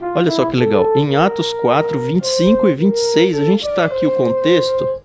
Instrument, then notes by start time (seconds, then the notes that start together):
horn
0.00 F4
0.27 E4
0.57 A4
1.08 A#4
2.21 C5
2.79 A#4
3.32 A4
3.62 D5
3.90 C5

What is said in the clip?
Olha só que legal. Em Atos 4, 25 e 26, a gente está aqui o contexto